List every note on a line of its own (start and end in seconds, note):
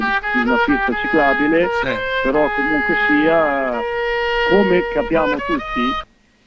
0.00 0.20 G4
0.22 0.45 G#4
0.45 0.68 A#4
0.68 0.90 G4
0.90 1.60 G#4
1.62 1.85 A#4
1.87 2.33 C5
2.33 3.72 G#4
3.72 5.12 A#4
5.13 5.36 B4
5.37 5.58 C#5
5.58 6.04 D#5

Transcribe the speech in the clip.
di, una pista ciclabile, certo. però comunque sia, come capiamo tutti,